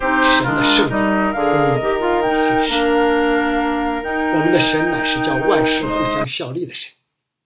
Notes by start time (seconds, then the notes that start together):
0.00 C4 D#4 G4 C5
0.43 G#3 D4 F4 A#4
0.88 G3 D#4 A#4 D#5
1.32 D3 G#4 F5
1.75 D#3 D#5
1.81 G4
2.00 F4 F5
2.22 D#4 G5
2.68 A#3 D4 F5
4.02 D#4 G5
5.38 D#3
5.80 G#3 C5 D#5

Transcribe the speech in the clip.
神的圣洁、公义与信实。我们的神乃是叫万事互相效力的神，